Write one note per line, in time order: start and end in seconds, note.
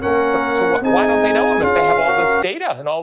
0.00 0.81 A#3
0.00 0.81 C#4
0.00 0.81 A#4
0.00 0.83 F#5
0.81 1.62 C4
0.81 1.61 D#4
0.81 2.04 G#4
0.81 1.63 G#5
1.61 2.43 C#4
1.61 2.02 F4
1.61 2.43 F5
2.04 2.43 F#4
2.04 2.43 A#4